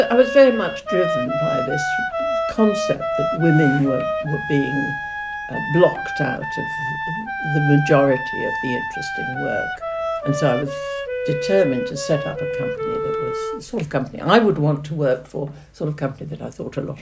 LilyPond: \new Staff \with { instrumentName = "clarinet" } { \time 4/4 \tempo 4 = 141 cis''2 dis''4 e''4 | fis''4 e''4 dis''4 e''4 | fis''4 dis''4 gis''2~ | gis''4 a''4 g''4 a''4~ |
a''4 g''2 a''4~ | a''4 g''4 fis''4 e''4 | d''4 cis''4 b'2 | cis''4 b'4 a'2 | }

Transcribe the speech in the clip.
I was very much driven by this concept that women were were being uh, blocked out of the majority of the interesting work, and so I was determined to set up a company that was the sort of company I would want to work for, sort of company that I thought a lot